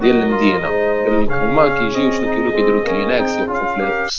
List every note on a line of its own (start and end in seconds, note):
0.00 0.64 F#3
0.00 0.30 F#4
0.00 0.63 A#4
0.00 1.28 D#5
0.30 0.62 F4
0.63 1.28 G#3
0.63 1.26 D#4
0.63 1.27 C5
1.28 1.91 C#3
1.28 2.23 C#4
1.28 3.80 G#4
1.28 1.92 F5
1.92 2.51 C4
1.92 3.16 D#5
2.23 2.54 D#4
2.51 2.83 G#3
2.51 2.84 C4
2.83 3.15 A#3
2.83 3.16 C#4
3.16 3.46 C4
3.16 3.47 D#4
3.16 3.47 G5
3.46 4.09 C#4
3.46 3.79 F4
3.52 4.09 F5
3.80 4.09 G4
3.80 4.09 A#4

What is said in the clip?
ديال المدينة. قال لك هما كيجيو شنو كيولوا كيديروا كليناكس يوقفوا في ال